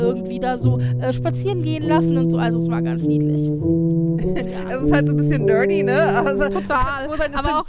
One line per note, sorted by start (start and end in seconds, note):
0.00 0.60 F#3
0.62 1.82 B2
1.82 3.00 E3
3.00 3.60 D3
3.61 4.21 E3
4.23 4.79 F#3
4.79 5.39 D3
5.41 6.61 G3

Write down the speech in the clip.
irgendwie da so äh, spazieren gehen lassen und so. Also es war ganz niedlich. Ja. Es ist halt so ein bisschen nerdy, ne? Also, Total. Wo sein, das Aber auch